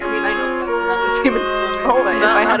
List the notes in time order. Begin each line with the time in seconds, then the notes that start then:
0.00 C#4 F4 G#4 C#5
0.34 C4
0.66 A#3 A#4
0.97 F#4
1.25 G#3 C5 D#5
1.91 C#3 F4 G#4 C#5